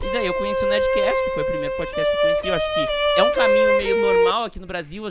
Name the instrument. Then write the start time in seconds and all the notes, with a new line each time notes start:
violin
0.01 C5
1.92 D5
2.43 D#5
2.88 D5
3.33 C5
3.84 A#4